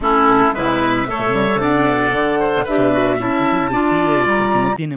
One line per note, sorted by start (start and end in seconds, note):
0.00 0.50 A3
0.00 0.54 C#4
0.00 0.54 E4
0.00 0.54 A4
0.52 1.05 G#3
0.52 1.06 E4
0.52 1.07 B4
0.52 1.60 E5
1.06 1.33 A3
1.06 2.65 A4
1.06 1.60 C#5
1.33 1.59 G3
1.59 2.12 D4
1.59 2.39 D5
1.59 2.66 F#5
2.12 2.65 D3
2.39 2.64 C5
2.64 3.18 D4
2.64 2.92 G4
2.64 3.16 B4
2.64 3.19 E5
2.92 3.18 F#4
3.16 3.71 C#4
3.16 3.72 E4
3.16 3.69 E5
3.16 4.26 A5
3.71 4.25 D4
3.71 4.76 F4
3.71 4.76 D5
4.25 4.76 G3
4.25 4.76 A#5